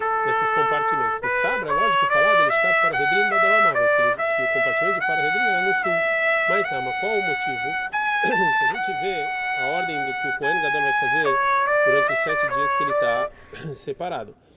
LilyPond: \new Staff \with { instrumentName = "trumpet" } { \time 4/4 \tempo 4 = 144 a'2. b'4 | cis''4 d''4 e''4 fis''4 | e''4 d''4 e''2 | fis''2 e''2 |
fis''2. gis''4 | a''4 fis''2.~ | fis''4 gis''2 cis''4 | d''4 e''8 d''8 cis''4 d''4 | }